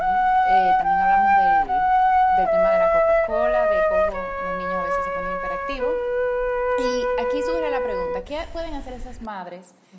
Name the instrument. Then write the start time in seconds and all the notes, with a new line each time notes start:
flute
0.00 F#5
0.83 G5
1.66 F#5
2.45 E5
3.28 D#5
4.12 C#5
5.78 B4